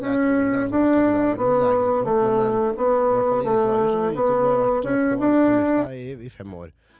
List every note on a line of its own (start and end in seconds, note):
0.00 0.69 C#4
0.70 1.36 D4
1.36 2.04 B3
2.04 2.73 A3
2.76 3.43 B3
3.43 4.12 A3
4.15 4.82 B3
4.82 5.17 C#4
5.19 5.87 D4